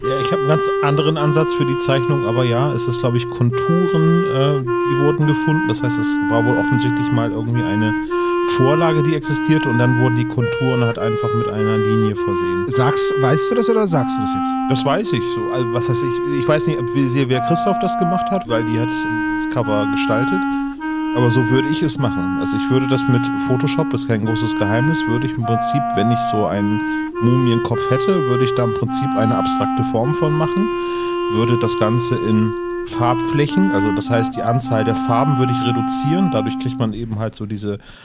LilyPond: \new Staff \with { instrumentName = "clarinet" } { \time 4/4 \tempo 4 = 52 g'4 f'2 g'4 | f'8 dis'8 d'4. dis'8 f'4 | dis'4 ais'8 gis'8 g'8 f'8 g'4 | c'4 f'2 ais4 |
dis'4 cis'4 dis'4 cis'4~ | cis'4 dis'4 ais4 dis'8 f'8 | g'4 c'4 f'2~ | f'8 e'8 d'8 c'16 ais16 c'2 | }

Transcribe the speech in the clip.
Ja, ich habe einen ganz anderen Ansatz für die Zeichnung, aber ja, es ist, glaube ich, Konturen, äh, die wurden gefunden. Das heißt, es war wohl offensichtlich mal irgendwie eine Vorlage, die existierte und dann wurden die Konturen halt einfach mit einer Linie versehen. Sagst, weißt du das oder sagst du das jetzt? Das weiß ich so. Also, was heißt ich? Ich weiß nicht, ob wir wer Christoph das gemacht hat, weil die hat dieses Cover gestaltet. Aber so würde ich es machen. Also ich würde das mit Photoshop, das ist kein großes Geheimnis, würde ich im Prinzip, wenn ich so einen Mumienkopf hätte, würde ich da im Prinzip eine abstrakte Form von machen, würde das Ganze in Farbflächen, also das heißt die Anzahl der Farben würde ich reduzieren, dadurch kriegt man eben halt so diese